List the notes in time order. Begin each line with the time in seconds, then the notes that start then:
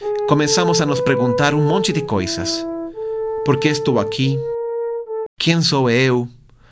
0.01 G#4
0.43 A4
0.85 B4
1.46 A4
1.88 G#4
2.14 E4
2.93 A4
4.22 A#4
5.06 A4